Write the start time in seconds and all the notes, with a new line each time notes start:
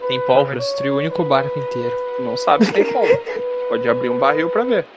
0.00 B4
0.56 C#5
1.09 B4
2.70 A#4
3.26 B4